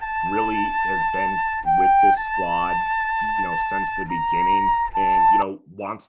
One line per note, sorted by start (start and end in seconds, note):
0.00 1.64 A5
1.64 2.16 G5
2.16 4.07 A5
4.07 4.89 A#5
4.93 5.42 A5